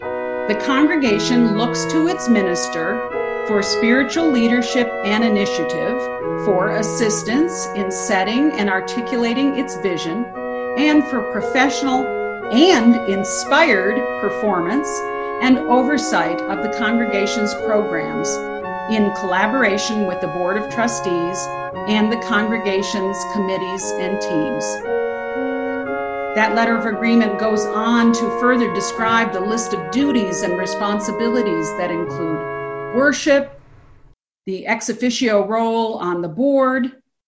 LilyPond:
<<
  \new Staff \with { instrumentName = "trumpet" } { \time 4/4 \tempo 4 = 58 b'4. cis''8 dis''4 e''4 | fis''8 e''8 dis''4 cis''2~ | cis''2 dis''4 f''4 | fis''4 dis''4 cis''4 fis''4 |
f''4 fis''4 a''4 gis''4~ | gis''4 ais''2 gis''4 | fis''4 f''4 dis''4 cis''4~ | cis''4 dis''4 c''4 cis''4 | }
  \new Staff \with { instrumentName = "horn" } { \time 4/4 fis'4 gis'8 ais'8 b'2 | cis''4 b'2 ais'4~ | ais'2 b'2 | cis''4 b'4 gis'4 ais'8 c''8 |
cis''1~ | cis''2. c''4 | cis''4. c''8 ais'2~ | ais'2 gis'2 | }
  \new Staff \with { instrumentName = "trombone" } { \time 4/4 dis'4 e'4 fis'4 gis'4 | fis'2 gis'4 fis'4~ | fis'2. gis'4 | fis'2 f'4 fis'4 |
gis'4 cis'4 fis'2 | f'4 fis'4 f'4 dis'4 | ais'4 gis'4 fis'4 f'4 | fis'4 dis'2 e'4 | }
  \new Staff \with { instrumentName = "tuba" } { \time 4/4 b4 e4 b4 ais8 gis8 | ais4 b4 e4 fis4~ | fis2 b4 ais8 gis8 | ais4 b4 cis'4 dis'4 |
cis'8 b8 a8 gis8 fis4 cis'4 | cis4 fis2 gis4 | ais8 c'8 cis'4 fis8 gis8 ais4 | fis4 g4 gis4 cis4 | }
>>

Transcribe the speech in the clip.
the congregation looks to its minister for spiritual leadership and initiative, for assistance in setting and articulating its vision, and for professional and inspired performance and oversight of the congregation's programs in collaboration with the Board of Trustees and the congregation's committees and teams. That letter of agreement goes on to further describe the list of duties and responsibilities that include worship, the ex officio role on the board,